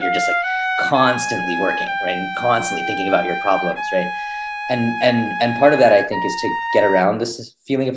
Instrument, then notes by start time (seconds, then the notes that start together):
trumpet
0.00 F5
0.43 F#5
0.93 G#5
1.87 G5
3.75 G#5
6.11 A#5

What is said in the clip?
You're just like constantly working right? And constantly thinking about your problems right and and and part of that i think is to get around this feeling of